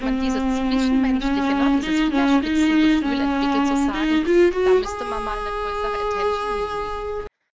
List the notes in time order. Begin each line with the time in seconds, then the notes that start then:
0.00 C4
1.20 C#4
1.82 D#4
2.11 C#4
2.42 D#4
3.02 C#4
3.94 D#4
4.26 F4
4.52 F#4
4.84 G#4